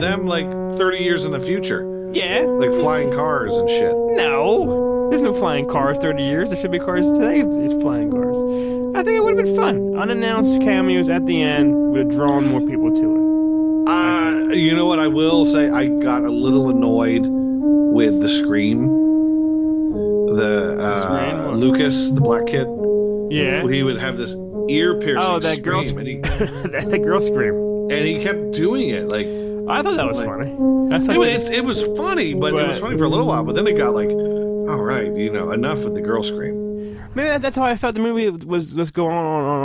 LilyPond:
\new Staff \with { instrumentName = "tuba" } { \time 4/4 \tempo 4 = 52 fis2 b4 ais4 | b4 cis'4 d'4 b4 | g4 c'4 d'4 dis'4~ | dis'4~ dis'16 d'4 c'4 d'8.~ |
d'16 dis'4 gis4 cis'8 c'8 ais8 gis16~ | gis16 fis4 gis4 cis4 gis8.~ | gis2 cis'8 c'8 ais8 gis8 | fis8 dis8 gis2. | }